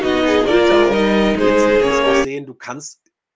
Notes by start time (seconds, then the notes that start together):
0.00 B3 D#4 F#4 D#5
0.26 G#4
0.45 A#3 F4 A#4 D5
0.69 G#3
0.89 G3 D#4 D#5
1.36 G#3 G#4 C5
1.80 A#3 C#4 C#5
2.04 G4